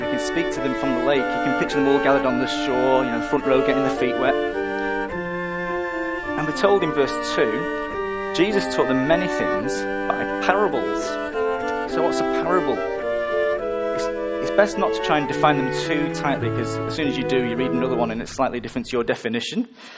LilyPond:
<<
  \new Staff \with { instrumentName = "clarinet" } { \time 4/4 \tempo 4 = 106 d''4 e''4 f''4 g''4 | f''2 e''4 d''4 | g''4 a''2. | b''16 ais''2~ ais''8. a''4~ |
a''4 g''2 e''4 | f''4 e''4 d''8 e''16 d''4~ d''16 | e''4 d''4 cis''4 b'4~ | b'4 a'4 b'4 gis'4 | }
  \new Staff \with { instrumentName = "flute" } { \time 4/4 a'1~ | a'2~ a'8 g'8 f'4 | ais'4 c''2 d''4~ | d''2. dis''4 |
d''4 b'2. | a'4 g'4 a'8 ais'8 d''4 | b'2 a'2 | gis'4 e'4 fis'4 e'4 | }
  \new Staff \with { instrumentName = "cello" } { \time 4/4 fis'4 e'4 d'4 cis'4 | d'2 cis'4 d'4~ | d'4 f'2. | d'2 g'2 |
fis'4 d'2 e'8 d'8 | c'8 d'8 e'4 g'4 f'4 | e'2~ e'8 fis'16 g'16 fis'4 | e'8 d'8 cis'4 b2 | }
  \new Staff \with { instrumentName = "tuba" } { \time 4/4 d'4 cis'4 b4 a4 | d'2 a4 ais8 a8 | g4 f4 f'8 e'8 d'8 c'8 | ais4 a4 g4 c'4 |
d'4 g2 gis4 | a8 b8 c'4 d'8 cis'8 ais8 a8 | gis2 a4 d4 | e4 a,4 dis4 e4 | }
>>